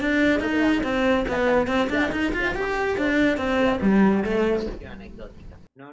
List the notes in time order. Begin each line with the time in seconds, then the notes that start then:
0.00 D4
0.39 D#4
0.83 C4
1.28 B3
1.67 C4
1.89 D4
2.11 D#4
2.33 F4
2.55 G4
2.97 D4
3.37 C4
3.81 G3
4.23 A3